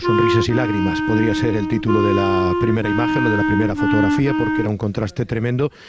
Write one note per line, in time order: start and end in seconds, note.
0.02 0.46 F4
0.46 1.85 D#4
1.85 2.78 F4
2.81 3.74 D#4
3.74 4.21 D4
4.22 4.69 D#4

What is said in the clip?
Sonrisas y lágrimas. Podría ser el título de la primera imagen o de la primera fotografía, porque era un contraste tremendo